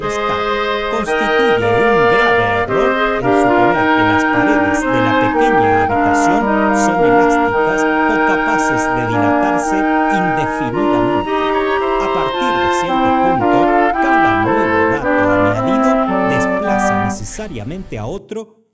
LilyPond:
<<
  \new Staff \with { instrumentName = "flute" } { \time 4/4 \tempo 4 = 112 dis''2 g''4 f''4~ | f''4 dis''4 f''4 g''4~ | g''4 gis''4 g''4 f''4 | dis''8 f''4. g''2~ |
g''4 gis''4 g''4. gis''8 | ais''2. a''4 | g''4 f''4 g''4 c''4 | d''4 e''4 d''2 | }
  \new Staff \with { instrumentName = "oboe" } { \time 4/4 c''2 dis''4 d''4~ | d''4 c''4 ais'2~ | ais'4 c''4 g'8 gis'8 ais'4~ | ais'1~ |
ais'1~ | ais'4 dis''8 cis''8 c''2~ | c''4 ais'8 a'8 g'4 a'4 | g'8 f'8 e'4 a'4 g'4 | }
  \new Staff \with { instrumentName = "clarinet" } { \time 4/4 gis'2 ais'2~ | ais'4 g'8 gis'8 g'8 f'8 dis'4~ | dis'2. d'4 | dis'4 d'4 dis'2~ |
dis'4 ais4 dis'2 | f'4 g'2 f'4 | e'4 f'4 e'2 | d'4 c'2 b4 | }
  \new Staff \with { instrumentName = "bassoon" } { \time 4/4 gis2 dis4 ais4~ | ais4 c'4 d'4 dis'4 | d'4 c'4 ais4 gis4 | g4 ais4 dis2 |
dis'4 d'4 dis'2 | d'4 dis'4 e'4 f'4 | c'4 d'4 e'4 a4 | b4 c'4 fis4 g4 | }
>>